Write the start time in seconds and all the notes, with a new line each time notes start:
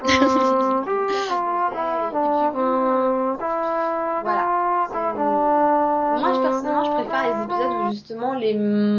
0.00 C4
0.85 G4
1.28 F4
1.73 E4
2.12 D4
2.52 C4
3.40 E4
4.25 F4
4.93 E4
5.15 D4
6.21 C4
6.62 D4
7.06 E4
7.48 F4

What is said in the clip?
Donc ça c'était fait. Et puis bon, voilà. C'est moi je, personnellement je préfère les épisodes où justement les